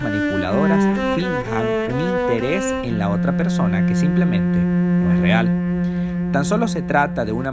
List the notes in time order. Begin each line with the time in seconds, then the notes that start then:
0.00 D4
0.48 G3
0.95 C4
1.21 B3
1.45 A3
1.90 B3
2.39 C4
2.89 F3